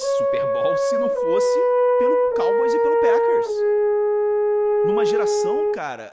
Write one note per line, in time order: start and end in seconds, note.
0.00 1.15 C#5
1.15 2.31 B4
2.31 3.46 A#4
3.46 5.77 G#4